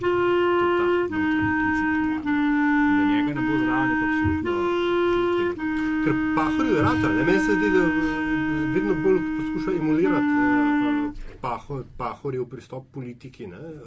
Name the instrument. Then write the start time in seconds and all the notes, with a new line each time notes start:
clarinet
0.00 F4
1.09 D#4
2.23 D4
3.33 D#4
4.43 F4
5.56 D#4
10.01 D4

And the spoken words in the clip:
Ne? To je ta notranji princip, po mojem. Ne? In da njega ne bo zraven, je pa absolutno eh, zelo tvegano. Ne? Ker pahorju je rata, ne? meni se zdi, da eh, vedno bolj poskuša emulirati uh, uh, paho, pahorjev pristop politiki, ne?